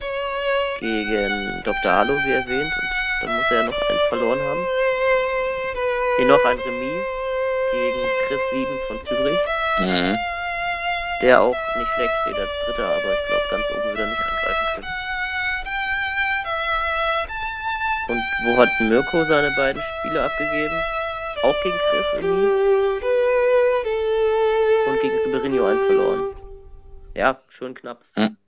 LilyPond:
\new Staff \with { instrumentName = "violin" } { \time 4/4 \tempo 4 = 73 cis''4 fis''4 g''4 fis''4 | e''8 d''8 c''2 b'4 | c''2. d''8 e''8 | f''2 e''4 d''4~ |
d''4 e''4 fis''4 g''4 | e''4 a''4 g''4 fis''4 | e''2 d''4 g'4 | b'4 a'2 g'4 | }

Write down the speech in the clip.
gegen Dr. Alo, wie erwähnt. Und dann muss er ja noch eins verloren haben. Hier noch ein Remis gegen Chris Sieben von Zürich, Mhm. der auch nicht schlecht steht als Dritter, aber ich glaube, ganz oben wird er nicht eingreifen können. Und wo hat Mirko seine beiden Spiele abgegeben? Auch gegen Chris Remis. Und gegen Ribeirinho 1 verloren. Ja, schön knapp.